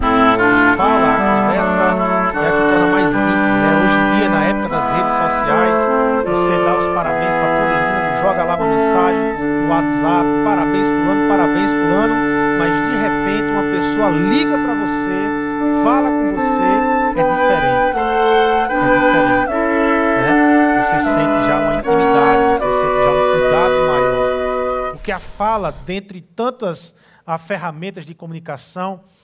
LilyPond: <<
  \new Staff \with { instrumentName = "flute" } { \time 4/4 \tempo 4 = 77 a'1 | b'2. c''4 | d''4 e''2. | fis''1~ |
fis''1~ | fis''4 a''4 g''4 fis''4 | g''4 e''4 fis''4 e''4 | fis''4 d''4 dis''2 | }
  \new Staff \with { instrumentName = "oboe" } { \time 4/4 e'8 f'8 e'4 d'8 e'8 fis'4 | g'2 e'2 | a'4 gis'2 a'4~ | a'1~ |
a'1~ | a'2 b'4 c''4 | b'4 a'2 b'4 | cis''4 b'2. | }
  \new Staff \with { instrumentName = "clarinet" } { \time 4/4 c'8 d'8 c'8 b8 a4 d'4~ | d'2 b4 a8 c'8 | f'4 b2 cis'4 | d'1~ |
d'1~ | d'2. a'4 | d'4 e'4 d'2 | cis'4 fis'2. | }
  \new Staff \with { instrumentName = "bassoon" } { \time 4/4 a,4 a8 g8 fis4 d4 | g2 gis4 a4 | f4 e2 a4 | d1~ |
d1 | d'4 c'4 b4 a4 | b4 cis'4 d'4 gis4 | ais4 b2. | }
>>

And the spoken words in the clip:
A fala, a conversa é a que torna mais íntimo. Né? Hoje em dia, na época das redes sociais, você dá os parabéns para todo mundo, joga lá uma mensagem no WhatsApp, parabéns fulano, parabéns fulano, mas de repente uma pessoa liga para você, fala com você, é diferente. É diferente, né? Você sente já uma intimidade, você sente já um cuidado maior. Porque a fala, dentre tantas a ferramentas de comunicação,